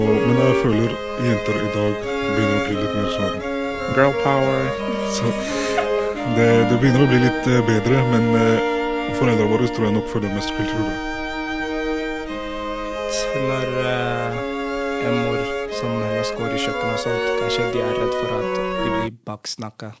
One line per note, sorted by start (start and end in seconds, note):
0.00 0.68 A#3
0.00 0.67 C#4
0.00 0.34 G#4
0.00 0.67 C#5
0.34 0.68 G4
0.68 2.04 G#3
0.68 4.10 G#4
0.68 2.01 C5
0.68 2.05 D#5
2.01 2.72 C#4
2.01 2.69 C#5
2.01 2.73 F5
2.72 3.38 C4
2.72 3.40 D#5
2.72 3.39 D#5
3.38 3.72 C#4
3.38 5.46 C#5
3.38 4.76 F5
3.78 4.11 C4
4.10 4.42 A#3
4.10 5.46 A#4
4.42 4.76 G#3
4.76 5.45 G3
4.76 6.14 D#5
5.46 6.48 G#3
5.46 6.14 G#4
5.46 6.15 C5
6.14 6.82 D4
6.14 12.27 A#4
6.14 6.83 F5
6.48 6.82 G3
6.82 7.14 F3
6.82 7.50 D#4
6.82 7.50 G5
7.14 7.49 D#3
7.50 10.23 A#3
7.50 10.20 D4
7.50 10.21 F5
10.20 12.93 D#4
10.20 11.59 D#4
10.20 12.25 G5
11.59 12.27 D#3
12.25 14.32 G#3
12.25 14.31 C5
12.25 14.30 D#5
12.94 17.03 G#4
14.31 15.69 C#4
14.31 15.67 C#5
14.31 15.67 F5
15.67 16.37 G#3
15.67 16.35 C5
15.67 16.36 D#5
16.35 16.71 C#4
16.35 18.05 C#5
16.35 17.03 F5
16.71 17.03 B3
17.03 17.71 A#3
17.03 18.75 F#4
17.03 17.37 F#5
17.39 17.72 F5
17.71 18.39 B3
17.71 18.40 D#5
18.06 18.74 B4
18.40 19.08 F#3
18.40 19.08 C#5
18.74 19.08 E4
18.74 19.08 A#4